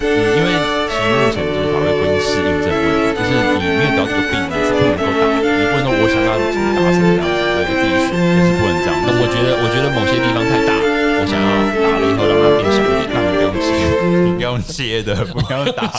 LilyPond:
<<
  \new Staff \with { instrumentName = "violin" } { \time 4/4 \tempo 4 = 133 fis''2 e''4 d''4~ | d''2 e''4 fis''4 | g''4 fis''4 e''8 d''8 e''4 | f''4 g''4 a''2 |
g''2 a''2~ | a''4 g''2 a''4 | f''4 e''2 d''4 | e''4 d''4 c''2 | }
  \new Staff \with { instrumentName = "violin" } { \time 4/4 a'4 d''4 cis''4 a'4~ | a'1~ | a'2 gis'4 a'4~ | a'4 c''4. ais'8 c''8 a'8 |
d''4 c''2. | d''2 c''8 ais'8 a'4~ | a'4 ais'4 a'8 g'8 f'4 | g'4 f'8 g'8 a'2 | }
  \new Staff \with { instrumentName = "viola" } { \time 4/4 d'4 a'4. g'8 fis'4~ | fis'2 e'4 d'4 | cis'4 d'8 cis'8 d'4 cis'4 | d'4 e'4 f'2~ |
f'4 e'4 f'2~ | f'2 e'2 | d'2 cis'4 a4 | ais8 c'8 d'4 e'4 f'4 | }
  \new Staff \with { instrumentName = "cello" } { \time 4/4 d'2 a4 d4~ | d4 d'4 cis'4 b4 | a4 d'8 cis'8 b4 a4 | d'4 c'8 ais8 a8 g8 f4 |
ais4 c'4 f4 f'8 e'8 | d'8 c'8 ais4 c'4 cis'4 | d'4 g4 a4 d4 | g8 a8 ais4 a4 f4 | }
>>